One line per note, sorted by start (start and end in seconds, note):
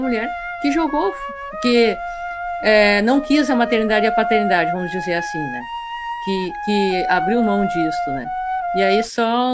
0.01 0.86 F5
0.86 1.51 C#5
1.51 1.72 D#5
1.73 3.03 F5
3.06 3.88 D#5
3.88 4.74 F5
4.74 5.60 G#5
5.60 6.46 A#5
6.48 6.90 G#5
6.90 7.33 F#5
7.33 8.20 F5
8.22 8.61 F#5
8.61 9.05 F5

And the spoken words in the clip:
mulher que jogou, que é, não quis a maternidade e a paternidade, vamos dizer assim, né? Que, que abriu mão disso, né? E aí, só